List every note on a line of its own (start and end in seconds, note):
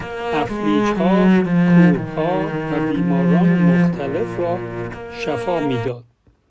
0.00 0.48 A#3
0.48 0.96 G#3
0.96 1.45 F#3
1.45 1.94 F3
1.96 2.95 D#3
2.96 3.93 F3
3.93 4.91 A#2
4.93 5.88 A#3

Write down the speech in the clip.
افلیجها کورها و بیماران مختلف را شفا می‌داد